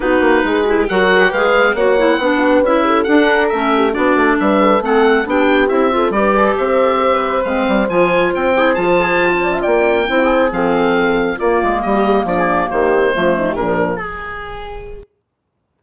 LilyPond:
<<
  \new Staff \with { instrumentName = "oboe" } { \time 4/4 \tempo 4 = 137 b'2 fis''4 f''4 | fis''2 e''4 fis''4 | e''4 d''4 e''4 fis''4 | g''4 e''4 d''4 e''4~ |
e''4 f''4 gis''4 g''4 | a''2 g''2 | f''2 d''4 dis''4 | d''4 c''2 ais'4 | }
  \new Staff \with { instrumentName = "horn" } { \time 4/4 fis'4 gis'4 ais'4 b'4 | cis''4 b'4. a'4.~ | a'8 g'8 fis'4 b'4 a'4 | g'4. a'8 b'4 c''4~ |
c''1~ | c''4. d''16 e''16 d''4 c''4 | a'2 f'4 g'4 | d'4 g'4 f'8 dis'8 d'4 | }
  \new Staff \with { instrumentName = "clarinet" } { \time 4/4 dis'4. e'8 fis'4 gis'4 | fis'8 e'8 d'4 e'4 d'4 | cis'4 d'2 c'4 | d'4 e'8 f'8 g'2~ |
g'4 c'4 f'4. e'8 | f'2. e'4 | c'2 ais2~ | ais2 a4 f4 | }
  \new Staff \with { instrumentName = "bassoon" } { \time 4/4 b8 ais8 gis4 fis4 gis4 | ais4 b4 cis'4 d'4 | a4 b8 a8 g4 a4 | b4 c'4 g4 c'4~ |
c'4 gis8 g8 f4 c'4 | f2 ais4 c'4 | f2 ais8 gis8 g4 | f4 dis4 f4 ais,4 | }
>>